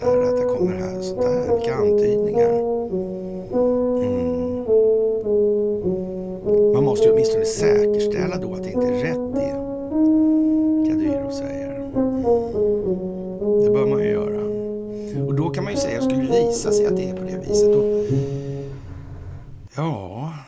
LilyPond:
\new Staff \with { instrumentName = "tuba" } { \time 4/4 \tempo 4 = 103 b4 fis4 b8 ais8 gis4 | ais4 fis4 b2 | a4 gis4 fis4 gis4 | a4 gis4 fis4 b4 |
cis'4 dis'2 cis'4~ | cis'8 c'8 ais8 gis8 fis4 gis4~ | gis2 cis4 cis'8 c'8 | ais8 gis8 fis4 gis4 cis4 | }